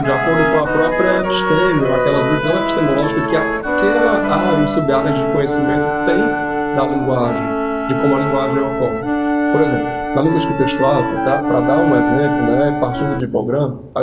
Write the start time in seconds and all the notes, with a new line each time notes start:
0.00 G#3 B3 G#4 E5
0.31 A#3 C#4
0.63 B3 D#4 F#4 D#5
0.90 E4 G#4
1.22 F#3 F#4 A#4 C#5
1.79 B3 B4 D#5
2.11 A3
2.42 G#3 E4 E5
3.00 A3 A4 C#5
3.28 G#4
3.62 B3 D4 F#4 D5
3.95 A3
4.20 G3 B4 E5
4.81 A3 C#4 A4
5.43 D3 D4 F#5
7.19 A3 C#4 E5
9.02 D4 F#5
10.23 C#4 E4 A5
10.55 D4
10.82 E4
11.15 G5
11.39 D4 F#5
12.89 C#4 E4